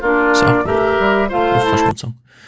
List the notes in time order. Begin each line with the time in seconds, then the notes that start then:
0.00 A#3 D4 F4 D5
0.64 A3 G4 A#4 E5
0.99 G3
1.28 A3 F4 C5 F5
1.61 E4 A5